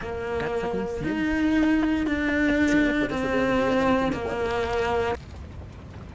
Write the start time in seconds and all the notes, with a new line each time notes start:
0.01 A#3
1.03 D#4
2.06 D4
3.10 C4
4.12 A#3